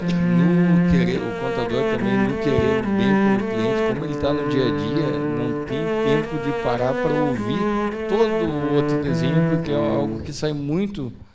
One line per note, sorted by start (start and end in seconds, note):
0.00 1.13 F3
1.17 1.70 A#3
1.70 1.98 A3
2.01 2.29 G3
2.29 2.83 A3
2.83 3.39 G3
3.39 3.96 A3
3.97 5.67 D3
5.68 6.24 A3
6.24 6.78 A#3
6.78 7.35 B3
7.36 7.92 G#3
7.92 8.48 A3
8.48 9.05 D3
9.07 9.64 E3
9.64 10.21 A2